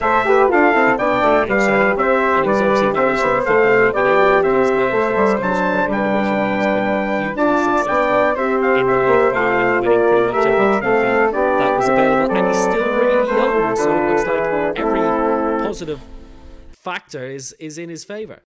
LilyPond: <<
  \new Staff \with { instrumentName = "trumpet" } { \time 4/4 \tempo 4 = 122 e''4 f''4 g''4 f''4 | e''4 d''4 e''4 f''4 | g''4 e''2 a''4 | g''2. a''4 |
g''4 e''8 f''8 e''4 f''4 | d''4 e''4 f''4 d''4 | e''4 d''2 c''4 | b'2 a'2 | }
  \new Staff \with { instrumentName = "flute" } { \time 4/4 c''8 b'8 a'4 d''4 b'4 | c''4 b'4 c''2 | d''4 c''2. | b'2. d''4~ |
d''4 c''2. | ais'2 a'4 g'4~ | g'4 a'4 b'4. a'8~ | a'4 gis'4 e'2 | }
  \new Staff \with { instrumentName = "horn" } { \time 4/4 a'8 g'8 f'8 e'8 d'4 g'4~ | g'2. a'4 | g'2 a'4 d'4~ | d'2. f'4 |
d'4 g'2 f'4~ | f'4 g'4 c'4 d'4 | c'2 b4 c'8 e'8 | f'4 e'8 d'8 c'2 | }
  \new Staff \with { instrumentName = "bassoon" } { \time 4/4 a4 d'8 c'8 b8 a8 g4 | c'4 g4 c'8 b8 a4 | b4 c'4 a8 g8 fis4 | g2. d'4 |
b4 c'4. ais8 a4 | ais4 a8 g8 a4 b4 | c'4 fis4 gis4 a4 | d4 e4 a2 | }
>>